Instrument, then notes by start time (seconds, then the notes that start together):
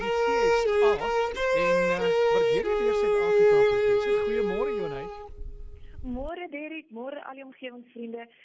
violin
0.00 A#4
0.65 G#4
0.99 A#4
1.35 C5
1.98 A#4
2.63 G#4